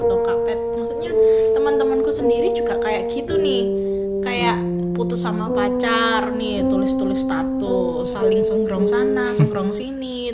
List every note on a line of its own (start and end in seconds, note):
0.00 1.09 A#3
1.09 2.18 A3
2.19 3.28 A#3
3.28 4.36 G3
4.36 5.45 F3
5.46 6.56 B3
6.56 7.65 C4
7.66 8.18 B3
8.18 8.73 A3
8.74 9.83 G#3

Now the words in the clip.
tuh Kak Pet. Maksudnya teman-temanku sendiri juga kayak gitu nih. Kayak putus sama pacar nih, tulis-tulis status, saling senggrong sana, senggrong sini,